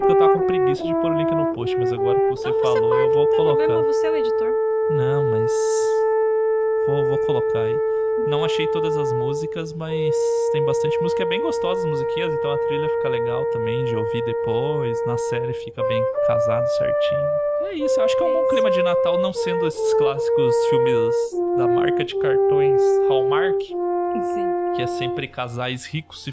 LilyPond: \new Staff \with { instrumentName = "horn" } { \time 4/4 \tempo 4 = 76 g'8 fis'8 e'4 fis'8 g'8 a'4~ | a'1~ | a'1~ | a'8 ais'2.~ ais'8~ |
ais'1 | c''8 d''2 c''4.~ | c''8 ais'8 a'8 ais'4. f'4 | g'2 f'2 | }